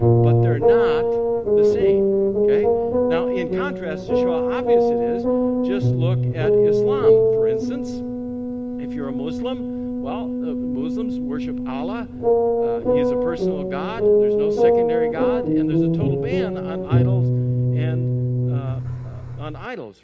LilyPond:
\new Staff \with { instrumentName = "tuba" } { \time 4/4 \tempo 4 = 103 ais,4 ais4. gis8 g4 | gis8 ais8 b4 fis4 b4 | ais4 b4 b,4 gis4 | a4 b2.~ |
b1~ | b4 ais4 b4 fis4 | gis4 ais4 b8 dis8 e8 cis8 | fis4 b,2. | }